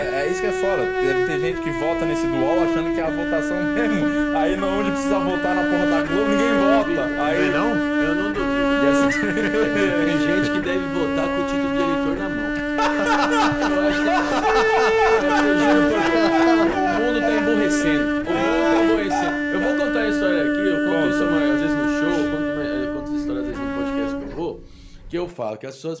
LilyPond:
\new Staff \with { instrumentName = "cello" } { \time 4/4 \tempo 4 = 79 fis'2 e'2 | d'2 cis'4 d'4 | cis'4 d'2 cis'4 | d'2 cis'2 |
d'2. a'4 | d'4 e'4 d'2 | e'4 d'2.~ | d'2. cis'4 | }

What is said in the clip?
É isso que é foda. Deve ter gente que vota nesse dual achando que é a votação mesmo. Aí no- onde precisa votar na porra da Globo, ninguém vota. duvido. Aí Não é não? Eu não duvido. Assim- Tem gente que deve votar com o título de eleitor na mão. Eu acho que. Eu juro por Deus. O mundo tá emborrecendo. O mundo tá emborrecendo. Eu vou contar a história aqui. Eu conto Conta. isso uma- às vezes no show, eu conto, uma, eu conto essa história às vezes num podcast que eu vou. Que eu falo que as pessoas.